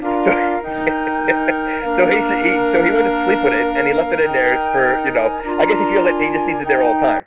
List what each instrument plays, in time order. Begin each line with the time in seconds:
0.00 bassoon D4, clarinet F4, oboe A#4, flute F5
0.61 bassoon D#4, clarinet D#4, flute G5
1.24 bassoon D#3
1.80 bassoon A#3, clarinet D4, flute F5
4.20 clarinet D#4, bassoon D#4, flute G5
5.11 flute G#5
5.43 bassoon D4, clarinet F4, flute A#5
6.03 flute G#5
6.60 clarinet D#4, bassoon D#4, flute G5